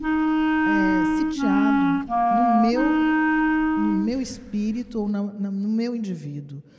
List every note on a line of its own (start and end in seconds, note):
0.00 1.35 D#4
1.35 2.03 C#4
2.07 2.72 A#3
2.72 4.08 D#4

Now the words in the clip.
é, sitiado no meu no meu espírito ou no, meu indivíduo.